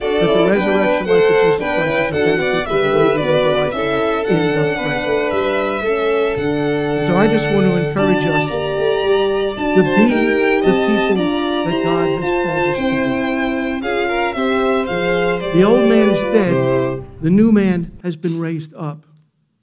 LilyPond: <<
  \new Staff \with { instrumentName = "violin" } { \time 4/4 \tempo 4 = 113 d''4 g''4 fis''4 g''4 | fis''4 e''4 d''4 e''4 | fis''2 e''2 | fis''2. a''4 |
ais''2 a''4 g''4 | a''4 ais''2 a''4 | g''2 f''4 e''4 | f''4 d''2 c''4 | }
  \new Staff \with { instrumentName = "violin" } { \time 4/4 a'4 b'4 c''4 b'4 | a'8 d''8 b'2 a'4~ | a'4 b'2 a'4~ | a'2. d''4~ |
d''2~ d''8 c''8 ais'4 | dis''4 d''4 c''2~ | c''2 gis'8 ais'8 c''4~ | c''2 b'4 g'4 | }
  \new Staff \with { instrumentName = "horn" } { \time 4/4 fis'8 e'8 d'4 a'4 d'8 e'8 | fis'4 g'4 fis'4 e'4 | d'2. cis'4 | d'2. fis'4 |
g'2 fis'4 g'4~ | g'4 f'4 g'4 f'4 | e'2 f'4 g'4 | gis'4 g'4. f'8 e'4 | }
  \new Staff \with { instrumentName = "tuba" } { \time 4/4 d'8 cis'8 b4 a4 b8 cis'8 | d'8 b8 g8 a8 b4 cis'4 | d'8 cis'8 b8 a8 g4 a4 | d2. d'4 |
ais8 a8 g4 d'4 dis'4 | c'4 d'4 e'4 f'4 | c'2 cis'4 c'4 | f4 g2 c4 | }
>>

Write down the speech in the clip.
that the resurrection life of Jesus Christ is a benefit to the way we live our lives now in the present. And so I just want to encourage us to be the people that God has called us to be. The old man is dead, the new man has been raised up.